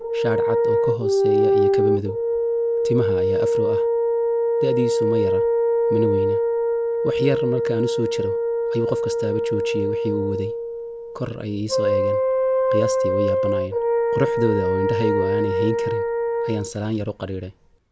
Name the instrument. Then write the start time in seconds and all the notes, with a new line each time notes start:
horn
0.00 A#4
0.99 G4
2.05 A#4
11.69 C5
13.71 A#4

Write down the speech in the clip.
shaadh cad oo ka hooseeya iyo kaba madow timaha ayaa afro ah. Da'diisu ma yara mana weyna. Wax yar markaan u soo jiro ayuu qof kastaaba joojiyey wixii uu waday. Kor ayay iisoo eegeen. Qiyaastii way yaabanaayeen. Quruxdooda oo indhahaygu aanay hayn karin ayaan salaan yar u qadhiidhay